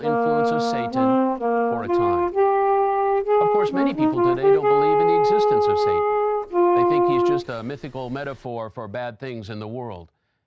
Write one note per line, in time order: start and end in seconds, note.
0.00 0.91 A#3
0.91 1.37 C4
1.37 1.84 A#3
1.84 2.31 F4
2.31 3.23 G4
3.23 3.68 G#4
3.68 3.92 C#4
3.94 4.13 D#4
4.13 4.37 F4
4.39 4.59 G4
4.59 6.45 G#4
6.49 7.42 F4